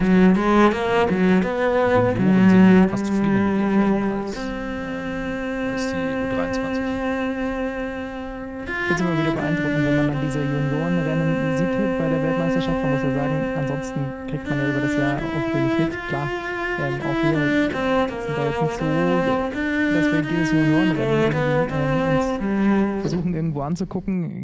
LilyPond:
\new Staff \with { instrumentName = "cello" } { \time 4/4 \tempo 4 = 83 fis8 gis8 ais8 fis8 b4 fis4 | g2 c'2~ | c'1 | f'8 e'8 d'4 c'2~ |
c'1 | d'4 e'4 f'4. e'8 | d'8 c'8 ais4 c'4 d'4 | dis'4 a8 b8 c'4 g4 | }